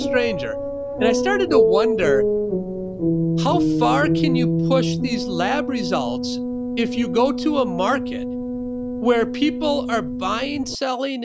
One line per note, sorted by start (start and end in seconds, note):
0.00 0.98 C#4
0.98 1.48 B3
1.50 2.00 A3
2.01 2.49 G#3
2.49 2.99 F#3
2.99 3.49 E3
3.50 4.00 D#3
4.01 4.99 E3
4.99 10.74 B3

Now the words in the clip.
stranger. And I started to wonder how far can you push these lab results if you go to a market where people are buying, selling,